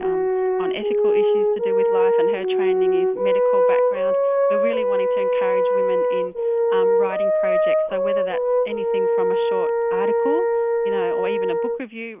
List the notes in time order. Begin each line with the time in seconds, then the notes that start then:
0.00 F#4
0.79 G#4
1.58 A#4
2.37 F#4
3.16 B4
3.94 C#5
4.72 B4
6.34 A#4
7.09 D#5
7.89 C#5
8.29 B4
8.68 A#4